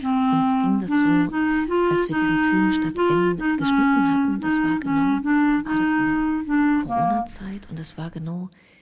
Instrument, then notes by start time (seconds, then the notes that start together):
clarinet
0.00 C4
0.87 D4
1.28 D#4
1.66 F4
2.09 D#4
2.94 F4
3.36 D#4
3.57 C#4
4.39 D#4
4.82 C#4
5.22 D4
5.63 D#4
6.45 D4
6.85 A#3